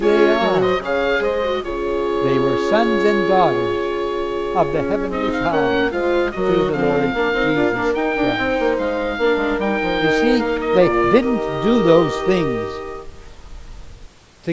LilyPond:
<<
  \new Staff \with { instrumentName = "oboe" } { \time 4/4 \tempo 4 = 147 cis''4. dis''8 f''4 dis''4 | cis''1~ | cis''1~ | cis''8 dis''8 f''8 fis''4 f''4 dis''8~ |
dis''8 f''2. g''8~ | g''4. f''2 g''8~ | g''4. f''8 dis''8 d''4 dis''8~ | dis''1 | }
  \new Staff \with { instrumentName = "horn" } { \time 4/4 gis'4 ais'8 c''8 cis''4 c''4 | gis'1~ | gis'1~ | gis'4. cis''4 c''4 ais'8~ |
ais'8 a'4 ais'2~ ais'8~ | ais'8 c''2 ais'4.~ | ais'1~ | ais'1 | }
  \new Staff \with { instrumentName = "viola" } { \time 4/4 f'4 fis'4 gis'4. fis'8 | f'1~ | f'1~ | f'8 dis'4 cis'4 f'4 fis'8~ |
fis'8 c'4 d'8 dis'8 f'8 d'8 dis'8~ | dis'2~ dis'8 d'4 dis'8~ | dis'2~ dis'8 f'4 g'8~ | g'1 | }
  \new Staff \with { instrumentName = "bassoon" } { \time 4/4 cis'4 fis4 cis4 gis4 | cis1~ | cis2.~ cis8 cis'8~ | cis'8 c'4 ais4 gis4 fis8~ |
fis8 f4 ais8 c'8 d'8 ais8 dis'8 | d'8 c'8 ais8 gis4 ais8 gis8 g8 | f8 dis4 ais4 ais,4 dis8~ | dis1 | }
>>